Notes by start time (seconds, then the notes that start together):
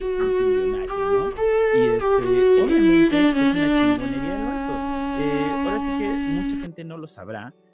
0.00 F#4
0.87 G4
1.37 A4
2.00 G4
2.23 F#4
2.68 E4
3.11 D4
3.33 C#4
3.54 D4
3.99 C#4